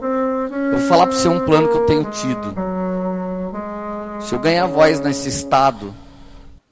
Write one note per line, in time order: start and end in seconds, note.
0.00 0.49 C4
0.49 1.00 C#4
1.00 1.50 C4
1.50 2.01 A#3
2.01 2.52 G#3
2.55 3.52 F#3
3.52 4.53 G#3
4.54 5.56 C#3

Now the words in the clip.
Eu vou falar para você um plano que eu tenho tido. Se eu ganhar voz nesse estado,